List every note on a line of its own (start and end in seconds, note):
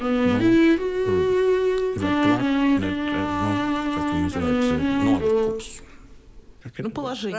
0.00 0.39 B3
0.39 0.77 E4
0.77 1.97 F#4
2.01 2.38 D4
2.38 2.78 C#4
2.81 4.31 D4
4.32 4.39 C4
4.39 4.78 B3
4.78 5.18 C#4
5.19 5.59 A3